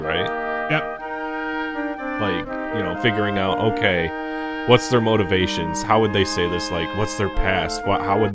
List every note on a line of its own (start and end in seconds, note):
0.00 0.97 D#3
0.00 0.98 A#3
0.00 0.99 G4
0.00 0.97 D#5
0.97 1.70 D#4
0.97 1.95 D#4
0.97 1.97 A#4
0.97 2.43 G5
1.73 1.97 D4
1.97 2.20 C4
1.97 2.46 D4
1.97 2.46 D5
2.20 2.44 B3
2.44 2.68 C4
2.44 3.43 D#4
2.44 2.95 G4
2.44 2.93 D#5
2.69 2.92 A#3
2.92 3.41 G#3
2.92 3.43 C5
2.92 3.91 F5
3.43 3.92 A#3
3.43 3.92 D4
3.43 5.87 A#4
3.91 5.38 D#3
3.91 7.82 D#4
3.91 5.37 G5
5.38 5.86 G3
5.38 5.87 A#5
5.87 7.33 G#3
5.87 7.82 C5
5.87 7.33 G#5
7.33 7.81 A3
7.33 8.31 F5
7.81 8.30 A#3
7.81 8.31 D4
7.81 8.07 A#4
8.07 8.32 G#4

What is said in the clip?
right? Yep. Like, you know, figuring out okay, what's their motivations? How would they say this? Like, what's their past? What how would